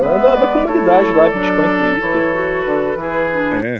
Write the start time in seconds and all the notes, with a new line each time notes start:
0.00 G#3 B3 B4 E5
0.34 D5
0.66 A3 E4 A4 C#5
1.29 F#3 D4 D5
1.98 E3 E4 C#5
2.32 F#4
2.61 D3 B4
2.95 E3 E4 G#4
3.32 D4